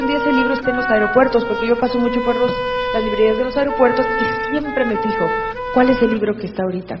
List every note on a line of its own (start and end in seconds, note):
0.00 0.62 A#4
0.62 1.21 F#4
1.21 1.82 A#4
1.84 3.67 B4
3.67 4.60 A4
4.64 4.93 G#4
4.93 5.54 A4
5.54 6.16 B4